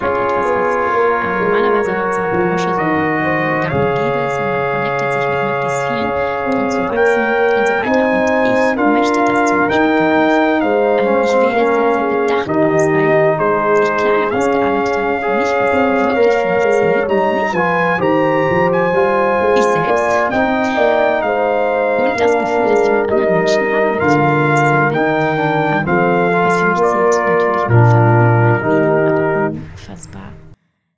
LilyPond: <<
  \new Staff \with { instrumentName = "trumpet" } { \time 4/4 \tempo 4 = 65 cis''2. dis''4 | f''2.~ f''8 g''8~ | g''8 gis''4 f''4 g''4 f''8~ | f''4. dis''4 c''4 f''8~ |
f''2~ f''8 ais''8 gis''8 ais''8~ | ais''16 gis''4.~ gis''16 g''4 f''4~ | f''4 dis''4 f''4 g''4 | f''4 d''4 ais'2 | }
  \new Staff \with { instrumentName = "horn" } { \time 4/4 gis'4 ais'2~ ais'8 c''8 | cis''1~ | cis''8 c''4 ais'2 c''8~ | c''8 ais'8 gis'8 g'4 gis'4.~ |
gis'8 cis''2~ cis''8 b'8 c''8~ | c''4. d''8 dis''8 d''8 c''4 | ais'1 | a'4 ais'4 f'4 g'4 | }
  \new Staff \with { instrumentName = "trombone" } { \time 4/4 f'2 fis'2 | gis'2.~ gis'8 ais'8~ | ais'8 dis'4 f'4 dis'4. | cis'16 c'16 cis'4 dis'2 cis'8~ |
cis'8 gis'4 ais'4 dis'8 f'8 g'8~ | g'8 f'4. dis'2 | d'4 dis'4 f'4 dis'8 d'8 | c'8 f'4. d'4 dis'4 | }
  \new Staff \with { instrumentName = "tuba" } { \time 4/4 cis'8 b8 ais8 gis8 fis8 f8 dis4 | cis2~ cis8 cis'8 c'8 ais8~ | ais8 c'4 d'4 dis'4 gis8~ | gis8 ais4 dis4 gis4 cis'8~ |
cis'4 c'8 ais8 gis8 g8 f8 dis8 | f8 g8 gis8 ais8 c'8 ais8 gis4 | ais8 gis8 g4 d4 dis4 | f4 ais4 ais,4 dis4 | }
>>